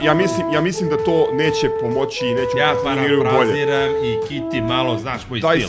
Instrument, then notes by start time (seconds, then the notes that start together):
horn
0.00 E4
0.73 A4
2.16 B4
2.90 A4
4.30 E4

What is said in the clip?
Ja mislim, ja mislim da to neće pomoći i neće Ja da igraju bolje. parafraziram i Kiti malo, znaš koji Daj stil.